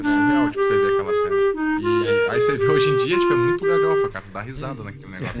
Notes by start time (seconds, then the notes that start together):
0.00 D4
0.54 G4
1.04 G#4
1.28 G4
1.53 D#4
1.81 F4
2.05 A#4
2.31 G#4
2.57 G4
3.08 F4
3.59 G4